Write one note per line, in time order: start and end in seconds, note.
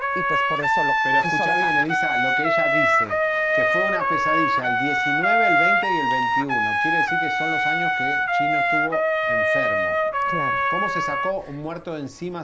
0.00 0.61 C#5
0.62 1.23 A5
1.23 1.84 G#5
1.89 2.44 F#5
2.44 3.05 E5
3.09 3.99 D#5
3.99 4.60 C#5
4.63 5.22 F#5
5.22 5.82 F5
5.82 6.43 A#5
6.48 7.07 G#5
7.07 8.27 F#5
8.27 8.88 F5
8.91 10.12 D#5
10.12 11.35 C#5